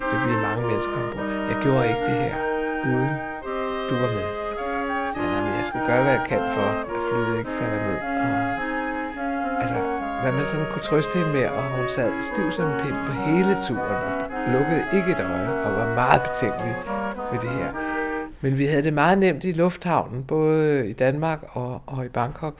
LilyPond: <<
  \new Staff \with { instrumentName = "flute" } { \time 4/4 \tempo 4 = 105 c''4 d''4 dis''4 f''4 | g''2 dis''2 | f''8 g''8 gis''4 g''4 f''8 dis''8 | cis''4 dis''4 f''4 gis''4 |
f''4 fis''8 f''8 dis''2 | f''16 e''16 dis''8 cis''2 fis''4 | dis''8 e''8 fis''4 e''2 | dis''4 cis''4 b'4 ais'4 | }
  \new Staff \with { instrumentName = "oboe" } { \time 4/4 g'8 a'8 ais'2.~ | ais'2 c''2 | cis''4 dis''8 f''8 ais'4 c''4 | ais'4 gis'2.~ |
gis'4 cis''2 c''4 | cis''4 gis'4 fis'8 gis'8 ais'4 | fis'4 gis'2 fis'4~ | fis'4 gis'8 ais'8 dis'8 f'8 g'4 | }
  \new Staff \with { instrumentName = "clarinet" } { \time 4/4 dis'4 f'4 dis'4. d'8 | dis'2 g'4 gis'4~ | gis'4 f'4 dis'4 c'4 | f'4 dis'4 cis'4 dis'4 |
cis'2 ais'4 gis'4~ | gis'8 fis'8 e'8 dis'8 cis'2 | b8 cis'8 dis'4 cis'2 | b4. ais8 b8 cis'8 dis'4 | }
  \new Staff \with { instrumentName = "bassoon" } { \time 4/4 c'4 ais8 gis8 g4 ais4 | dis4 dis'4 c'4 gis4 | cis'4 d'4 dis'4 a4 | ais4 c'4 cis'4 c'4 |
cis'8 c'8 ais8 gis8 fis4 gis4 | cis4 cis'8 b8 ais8 gis8 fis4 | b4 c'4 cis'4 ais4 | b4 f8 g8 gis4 dis4 | }
>>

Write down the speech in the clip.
Det bliver mange mennesker ombord. Jeg gjorde ikke det her, uden du var med. Så siger jeg, men jeg skal gøre, hvad jeg kan for, at flyet ikke falder ned. Og, altså, hvad man sådan kunne trøste hende med, og hun sad stiv som en pind på hele turen, og lukkede ikke et øje, og var meget betænkelig ved det her. Men vi havde det meget nemt i lufthavnen, både i Danmark og, og i Bangkok,